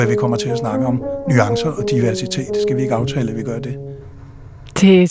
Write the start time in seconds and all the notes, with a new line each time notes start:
0.00 G#3
0.47 A#3
0.70 C4
1.01 C#4
1.24 C4
1.46 A#3
1.76 G#3
1.99 F#3
2.47 G#3
2.98 C#3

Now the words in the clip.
jeg, at vi kommer til at snakke om nuancer og diversitet. Skal vi ikke aftale, at vi gør det? Det